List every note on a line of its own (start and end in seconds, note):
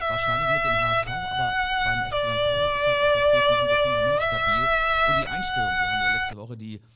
0.00 1.05 E5
1.06 2.11 F#5
2.11 4.19 D5
4.19 5.24 E5
5.26 6.31 F#5